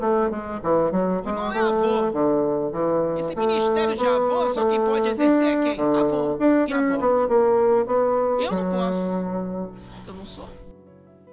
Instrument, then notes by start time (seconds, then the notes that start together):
bassoon
0.00 A3
0.30 G#3
0.63 E3
0.91 F#3
1.25 G#3
1.53 A3
2.12 D3
2.72 E3
3.35 A3
3.97 B3
4.55 A3
5.17 D4
5.76 D3
6.39 D4
6.68 C#4
6.99 B3
7.28 A#3
7.86 B3
8.50 F#3